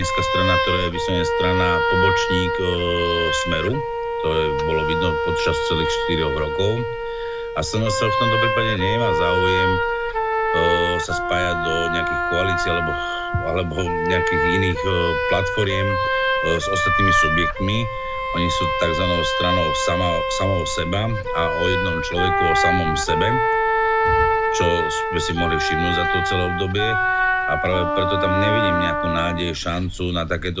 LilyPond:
\new Staff \with { instrumentName = "oboe" } { \time 4/4 \tempo 4 = 65 c''4 ais'2 c''4 | ais'1~ | ais'8 c''4 ais'4. a'4 | f'2. a'4 |
b'4 c''4 d''4 c''4~ | c''2. b'4 | g'4 a'2~ a'8 g'8~ | g'4 fis'4 d'2 | }